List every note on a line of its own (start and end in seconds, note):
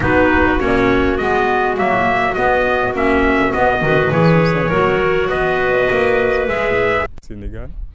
0.00 0.59 B3
0.00 0.59 D#4
0.00 3.84 F#4
0.00 0.59 B4
0.59 1.19 A#3
0.59 1.18 C#4
0.59 1.17 C#5
1.17 1.77 G#3
1.17 1.76 B3
1.17 1.76 D#5
1.76 2.36 F#3
1.76 2.34 A#3
1.76 2.34 E5
2.34 2.94 B3
2.34 2.93 B3
2.34 2.93 D#5
2.93 3.52 A#3
2.93 3.53 C#4
2.93 3.53 E5
3.53 3.82 B3
3.53 3.81 B3
3.53 4.11 D#5
3.81 4.10 D#3
3.81 4.11 F#4
3.81 4.69 B4
4.11 4.70 E3
4.11 4.70 G#4
4.11 5.29 C#5
4.69 5.29 F#3
4.69 6.48 F#4
4.69 5.28 A#4
5.28 5.88 B3
5.28 7.05 B4
5.28 6.46 D#5
5.90 6.47 A#3
6.47 7.06 G#3
6.47 7.06 G#4
6.47 7.06 E5